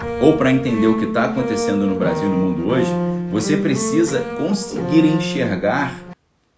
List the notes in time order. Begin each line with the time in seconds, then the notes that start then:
0.00 A#3
0.67 A3
1.35 A#3
2.03 D#3
2.71 F3
3.42 G3
3.74 A3
4.09 A#3
4.79 F3